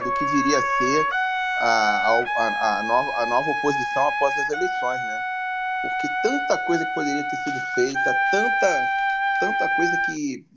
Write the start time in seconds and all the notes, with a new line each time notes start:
0.00 C#5
1.11 F#5
2.24 G#5
4.52 F#5
7.93 G5